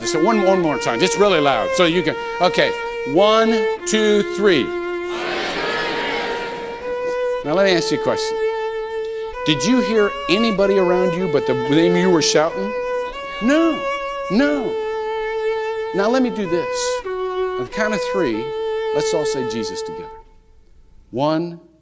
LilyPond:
\new Staff \with { instrumentName = "violin" } { \time 4/4 \tempo 4 = 95 f'4 ais'4 c''4 ais'4~ | ais'4 a'4 f'2~ | f'8. ais'2 b'4 a'16~ | a'2~ a'8. b'4 cis''16~ |
cis''8. b'4 a'2 b'16~ | b'8. cis''2 a'4~ a'16~ | a'2 b'4 fis'4 | b'4 a'2. | }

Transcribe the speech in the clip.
This one, one more time. Just really loud, so you can. Okay. One, two, three. Now let me ask you a question. Did you hear anybody around you but the name you were shouting? No, no. Now let me do this. At the count of three, let's all say Jesus together. One,